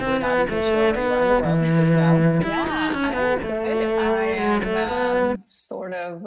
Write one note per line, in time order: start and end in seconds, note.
0.00 0.21 C4
0.21 0.45 B3
0.49 0.94 A3
0.94 1.43 B3
1.43 2.41 E3
2.43 2.67 E4
2.69 2.93 D#4
2.93 3.13 C#4
3.13 3.37 B3
3.42 4.36 A3
4.36 4.61 G#3
4.63 4.88 A3
4.88 5.35 B3